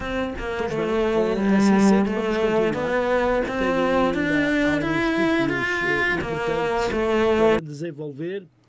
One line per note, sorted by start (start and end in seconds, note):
0.00 0.34 C4
0.38 0.70 A#3
0.70 1.36 A3
1.36 2.05 G3
2.05 2.73 A3
2.73 3.42 B3
3.48 4.13 C4
4.13 4.81 D4
4.81 5.49 E4
5.49 6.18 F4
6.21 6.90 A#3
6.91 7.59 A3